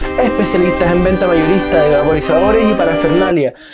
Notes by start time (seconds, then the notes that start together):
0.00 C4 D#4 G4 C5
1.10 B3 D4 G5
2.20 C4 D#5
2.77 A#3 D4 D5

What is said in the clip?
especialistas en venta mayorista de vaporizadores y parafernalia,